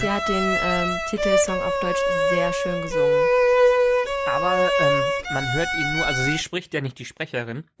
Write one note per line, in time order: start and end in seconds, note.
0.00 1.16 E5
1.17 1.46 D5
1.46 2.90 C#5
2.90 4.06 B4
4.06 5.22 C#5
5.24 6.41 F#5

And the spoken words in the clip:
sie hat den ähm, Titelsong auf Deutsch sehr schön gesungen. Aber ähm, man hört ihn nur, also sie spricht ja nicht die Sprecherin.